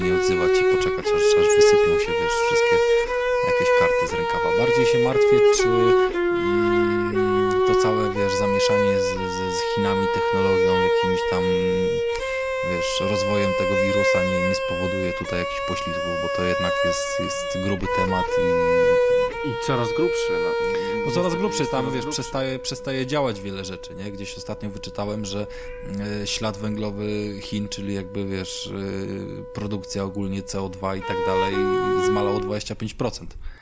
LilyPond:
\new Staff \with { instrumentName = "violin" } { \time 4/4 \tempo 4 = 59 fis'4 gis'4 ais'4 b'4 | ais'4 gis'8 fis'8 f'4 fis'4 | b'4 ais'2. | c''2. cis''4~ |
cis''4. b'16 ais'16 b'4 ais'4~ | ais'2 b'2~ | b'1~ | b'2~ b'8 ais'8 fis'4 | }